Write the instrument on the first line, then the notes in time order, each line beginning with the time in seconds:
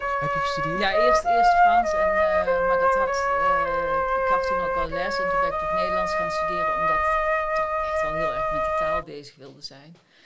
flute
0.00 C#5
0.90 D#5
1.24 F5
1.82 D#5
2.45 C5
3.06 C#5
3.64 C5
4.90 C#5
5.50 D#5